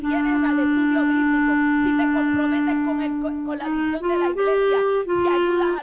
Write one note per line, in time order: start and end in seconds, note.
0.00 3.60 D4
3.60 3.96 D#4
4.00 4.34 F4
4.34 5.05 G4
5.05 5.77 F4